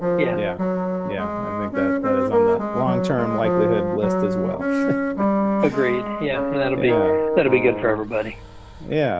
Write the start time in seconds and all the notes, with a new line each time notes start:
0.00 F3
0.57 F#3
1.17 G#3
1.71 C#4
2.02 C4
2.30 A#3
2.57 G#3
2.85 F#3
3.17 G#3
3.42 F3
4.01 F#3
4.58 C#4
5.16 G3
5.70 G#3
6.31 C#3
6.86 D#3
7.45 G#2